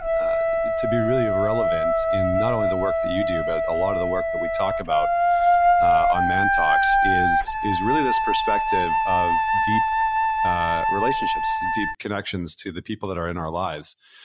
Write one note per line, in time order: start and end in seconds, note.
0.00 4.84 E5
4.87 6.13 F5
6.13 7.43 G5
7.45 11.95 A5